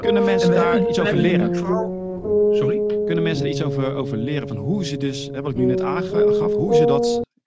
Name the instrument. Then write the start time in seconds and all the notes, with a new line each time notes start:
tuba
0.02 A#3
1.13 F3
1.67 F#3
2.23 G#3
3.33 C#3
5.55 F#3
6.10 G#3
6.68 A#3